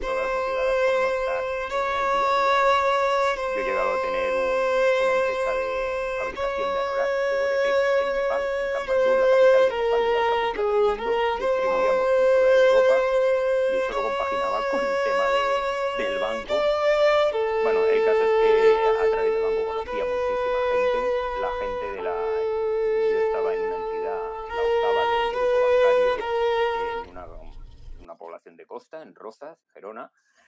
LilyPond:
\new Staff \with { instrumentName = "violin" } { \time 4/4 \tempo 4 = 71 c''2 cis''2 | c''2.~ c''8 cis''8~ | cis''2~ cis''8 c''4 ais'8~ | ais'8 gis'8 ais'8 c''2~ c''8~ |
c''8 cis''2. d''8~ | d''8 a'2. b'8~ | b'2 a'2~ | a'4 ais'4 b'4 ais'4 | }